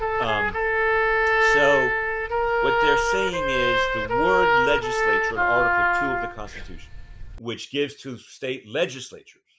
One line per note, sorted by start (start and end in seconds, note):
0.00 0.25 A4
0.26 0.52 G#4
0.53 2.30 A4
2.30 3.31 A#4
3.32 4.08 C5
4.08 4.81 A#4
4.81 5.32 A4
5.35 6.37 F4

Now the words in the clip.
um, so what they're saying is the word legislature in Article 2 of the Constitution, which gives to state legislatures